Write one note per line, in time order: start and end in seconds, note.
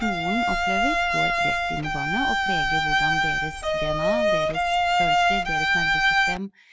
0.00 1.82 F5
1.83 3.62 G5
3.62 4.53 D#5
4.53 5.44 F5
5.45 6.36 G5